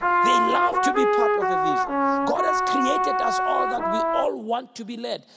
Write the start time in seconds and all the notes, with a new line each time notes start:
0.01 F4
0.73 F#4
0.94 G#4
1.41 F#4
1.88 C#4
2.36 F#4
3.79 E4